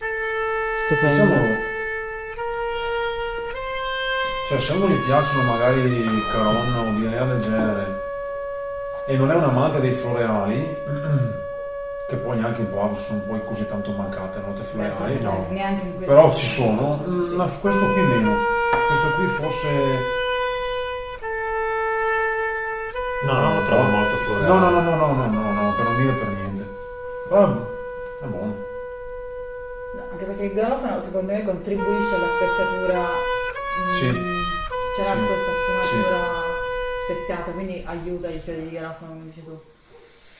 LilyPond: \new Staff \with { instrumentName = "oboe" } { \time 4/4 \tempo 4 = 51 a'2 ais'4 c''4 | cis''4 dis''4 cis''2~ | cis''1~ | cis''2. b'8 ais'8~ |
ais'8 b'4. a'4. b'8~ | b'4. cis''4 b'4.~ | b'2. ais'4 | b'8 cis''8 dis''8 b'2~ b'8 | }